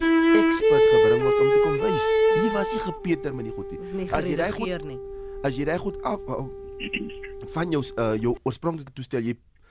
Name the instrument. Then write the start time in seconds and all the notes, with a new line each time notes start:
violin
0.01 E4
0.60 A4
1.20 G#4
1.79 A4
2.97 G4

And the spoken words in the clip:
expert gebring word om te kom wys. Hier was hy gepeter met die goed nie. As jy daai goed nie. As jy daai goed af van jou uh, jou oorspronklike toestel jy